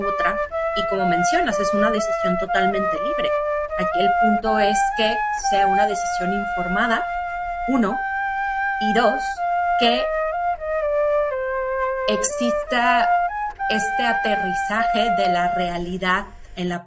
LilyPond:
\new Staff \with { instrumentName = "flute" } { \time 4/4 \tempo 4 = 122 d''4 e''4 f''4 d''4 | e''4 f''8 dis''8 d''4. dis''8 | f''4 g''4 gis''4 g''4 | f''1 |
g''2. f''4 | dis''4 f''8 dis''8 d''4 c''4~ | c''4 d''8. dis''16 f''4 gis''8 g''8~ | g''2 f''2 | }